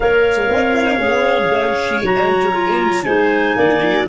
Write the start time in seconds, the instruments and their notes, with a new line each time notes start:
0.00 tuba A#3, clarinet A#4 C#5, trumpet F5
0.49 tuba C4
0.99 tuba C#4, clarinet G#4
2.03 tuba F#3, clarinet F#4, trumpet A#5
2.51 clarinet F4
3.03 tuba G#3, clarinet D#4 C5, trumpet G#5
3.56 tuba A#3, clarinet D5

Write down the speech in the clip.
So what kind of world does she enter into in the year